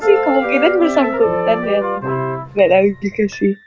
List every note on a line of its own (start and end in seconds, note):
0.00 0.41 A3
0.00 0.41 A4
0.00 0.42 C5
0.00 0.81 F5
0.41 0.80 B3
0.41 1.00 G4
0.41 0.99 D5
0.80 1.20 C4
0.80 1.20 E5
0.99 1.10 A4
0.99 1.60 C5
1.12 1.20 A#4
1.20 1.64 F3
1.20 1.60 A4
1.20 2.01 D5
1.62 2.01 G3
1.62 1.81 G4
1.62 2.02 B4
1.81 2.01 F4
2.01 2.41 C3
2.01 2.43 G4
2.01 2.41 C5
2.07 2.47 E4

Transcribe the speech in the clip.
sih Kemungkinan bersangkutan ya Tapi nggak tahu juga sih.